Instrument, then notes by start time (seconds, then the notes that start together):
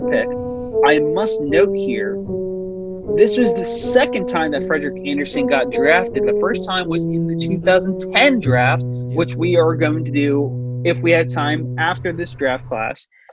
tuba
0.00 B3
0.71 A3
1.49 G3
2.26 F#3
3.06 G#3
3.41 A#3
3.83 B3
4.54 F#3
5.33 B3
5.72 A#3
6.13 G#3
6.50 F#3
6.84 E3
7.65 F#3
8.44 B2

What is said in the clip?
pick, I must note here. This was the second time that Frederik Andersen got drafted. The first time was in the Mhm. 2010 draft, Yep. which we are going to do if we have time after this draft class.